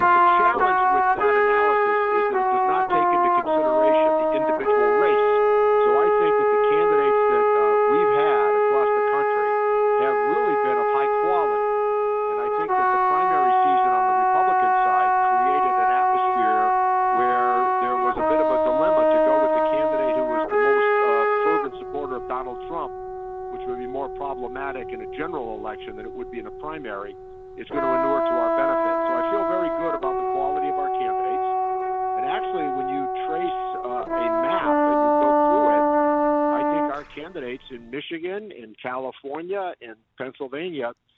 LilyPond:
\new Staff \with { instrumentName = "trombone" } { \time 4/4 \tempo 4 = 52 f'8 fis'8 gis'4 fis'8 f'8 dis'4 | gis'1~ | gis'2. fis'4~ | fis'2.~ fis'8. dis'16~ |
dis'4.~ dis'16 gis'4 fis'4~ fis'16~ | fis'1 | e'2 fis'2~ | fis'4. e'8 d'2 | }